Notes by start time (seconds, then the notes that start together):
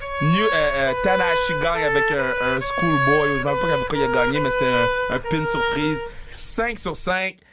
0.00 C#5
0.85 B4
1.73 A4
2.17 B4
2.60 C#5
3.46 B4
3.93 A#4
4.33 B4
5.24 A#4